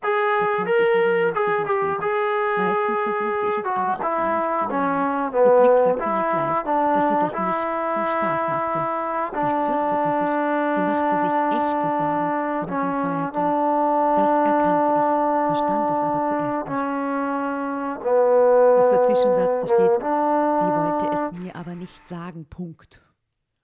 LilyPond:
\new Staff \with { instrumentName = "trombone" } { \time 4/4 \tempo 4 = 90 gis'4 ais'4 gis'8 g'8 gis'4~ | gis'4. fis'8 e'4 cis'4 | b4 e'4 d'4 e'4~ | e'2 d'2~ |
d'2. cis'4 | d'1~ | d'4 cis'2 b4~ | b4. ais8 d'2 | }